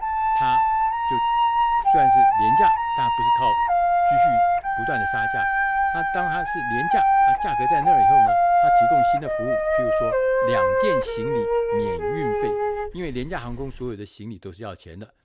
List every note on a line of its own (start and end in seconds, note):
0.00 0.90 A5
0.90 1.82 A#5
1.84 2.30 G5
2.30 2.76 A5
2.76 3.68 A#5
3.68 4.60 F5
4.63 6.44 G5
6.44 6.90 G#5
6.90 7.36 G5
7.37 7.83 G#5
7.84 8.27 G5
8.27 9.19 F5
9.23 10.12 D#5
10.12 11.04 C5
11.06 11.98 A#4
11.98 12.91 G#4